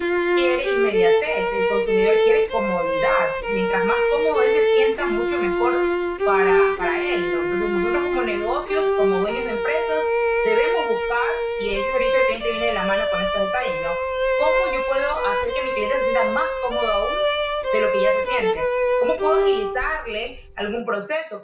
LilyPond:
\new Staff \with { instrumentName = "violin" } { \time 4/4 \tempo 4 = 97 f'4 g'8 a'8 ais'4 a'4 | c''4. ais'4. a'4 | f'2 g'4 f'4~ | f'2 g'4 ais'4~ |
ais'2. c''4 | d''2 c''2~ | c''8 b'8 c''2 d''4~ | d''8 c''4 b'16 a'16 b'4 g'4 | }